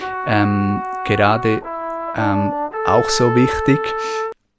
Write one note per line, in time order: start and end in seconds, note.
0.00 1.62 F#4
1.63 2.17 E4
2.17 2.71 D4
2.72 4.32 A4